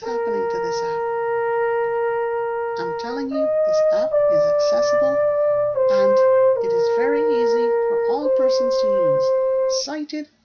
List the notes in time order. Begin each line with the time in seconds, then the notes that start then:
0.01 A#4
3.31 D#5
4.11 D5
5.75 C5
6.56 A#4
8.21 C5